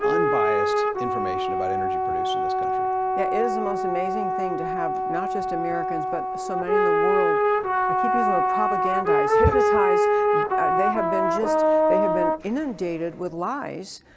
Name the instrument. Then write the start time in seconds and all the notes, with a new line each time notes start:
trombone
0.00 G#4
0.94 F#4
6.67 G#4
7.63 F#4
9.05 G#4
9.29 A4
9.51 G#4
10.49 F#4
10.94 E4
11.44 D#4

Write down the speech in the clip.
unbiased information about energy produced in this country. Yeah, it is the most amazing thing to have not just Americans, but so many in the world I keep using the word propagandized, hypnotized. Uh, they have been just, they have been inundated with lies